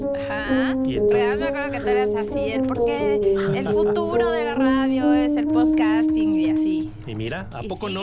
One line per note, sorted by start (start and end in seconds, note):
0.00 0.45 C#4
0.48 0.93 C4
0.95 1.39 G#3
1.39 1.82 C#4
1.82 2.27 G#3
2.30 2.52 C#4
2.52 2.75 C4
2.75 2.98 A#3
2.99 3.21 G#3
3.21 3.65 G3
3.65 4.10 G#3
4.12 4.55 A#3
4.55 5.00 C4
5.00 5.45 D4
5.45 6.81 D#4